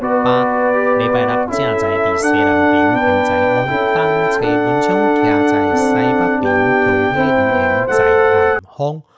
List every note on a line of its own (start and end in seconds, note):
0.00 1.46 B3
0.00 0.73 F#4
0.00 1.47 B4
0.00 1.49 D5
0.73 1.10 G4
1.11 1.47 F#4
1.47 2.20 C#4
1.47 2.20 E4
1.47 2.94 A4
1.47 2.23 E5
2.20 2.92 D4
2.20 3.66 D4
2.20 2.95 F#5
2.92 3.65 B3
2.92 3.68 B4
2.92 4.42 G5
3.68 4.41 C#4
3.68 4.41 E4
3.68 6.40 A4
4.41 5.69 D4
4.41 7.16 D4
4.41 6.43 F#5
5.71 6.41 C4
6.40 7.14 B3
6.40 7.13 G4
6.40 7.87 G5
7.14 7.49 C4
7.14 7.89 E4
7.14 8.59 C5
7.49 7.86 B3
7.87 8.59 A3
7.87 8.59 A4
7.87 8.59 F#5